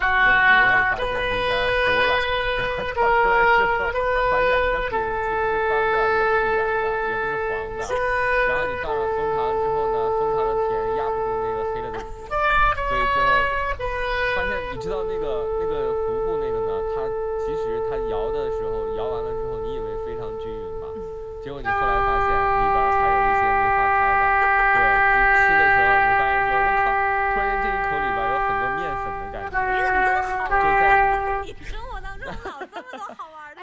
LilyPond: \new Staff \with { instrumentName = "oboe" } { \time 4/4 \tempo 4 = 61 fis'4 b'2 ais'4 | b'4 a'2. | b'4 a'2.~ | a'8 d''8 cis''4 b'4 a'4~ |
a'1~ | a'2 g'2~ | g'1~ | g'2 fis'4 g'4 | }